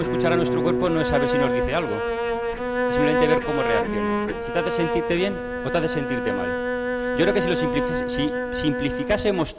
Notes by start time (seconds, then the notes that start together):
0.02 B2
0.86 B3
1.71 A#3
2.57 B3
3.42 A#3
3.85 G#3
4.31 A#3
5.17 B3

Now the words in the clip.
escuchar a nuestro cuerpo no es saber si nos dice algo, es simplemente ver cómo reacciona. Si te hace sentirte bien o te hace sentirte mal. Yo creo que si si simplificásemos